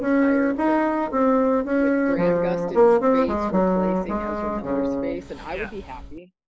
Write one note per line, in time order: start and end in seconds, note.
0.00 0.54 C#4
0.57 1.11 D#4
1.11 1.64 C4
1.64 2.17 C#4
2.17 2.71 F3
2.74 3.00 A#3
3.00 3.27 C4
3.27 3.51 G#3
3.51 4.05 F#3
4.08 4.62 G#3
4.62 5.16 C#3